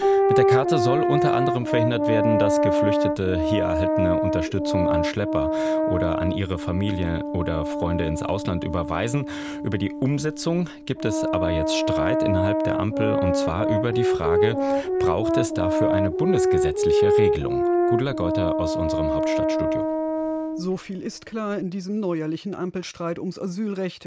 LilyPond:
\new Staff \with { instrumentName = "horn" } { \time 4/4 \tempo 4 = 93 g'4 f'4. dis'8 d'4~ | d'4 dis'2 d'4 | dis'2 d'2~ | d'1~ |
d'4 dis'2. | cis'4 dis'8 fis'8 gis'8 cis'8 fis'8 e'8 | dis'4 fis'4 gis'4 f'4 | dis'1 | }